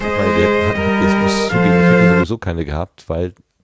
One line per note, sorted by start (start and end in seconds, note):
0.00 0.73 G#3
0.00 0.75 G#4
0.00 0.75 C5
0.00 1.49 D#5
0.74 1.49 G3
0.74 1.50 A#4
1.49 2.24 F3
1.49 2.24 A4
1.49 2.24 C5
1.49 2.24 F5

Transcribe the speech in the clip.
Ich meine, die hätten, ich muss zugeben, ich hätte sowieso keine gehabt, weil,